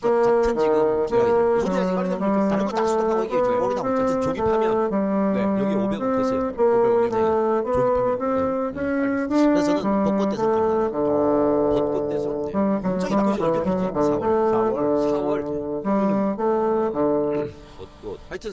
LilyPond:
\new Staff \with { instrumentName = "bassoon" } { \time 4/4 \tempo 4 = 110 ais4 dis4 ais4 fis4 | g4 a4 b4 c'4 | a4 g2 c'4 | ais4 a4 b4 c'4 |
cis'4 d'4 g4 a4 | d2. g8 fis8 | g8 e8 fis8 d8 a4 d4~ | d4 g4 a4 d4 | }